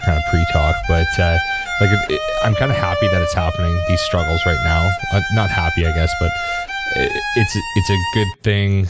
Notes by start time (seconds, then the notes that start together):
0.00 F5
0.83 G5
1.65 F5
2.09 D#5
2.52 D5
3.36 D#5
4.18 F5
4.98 G5
5.83 F5
6.67 G5
7.08 G#5
7.50 A#5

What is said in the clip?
kind of pre-talk, but uh, like it, it- I'm kind of happy that it's happening. These struggles right now, uh, not happy, I guess, but it, it's it's a good thing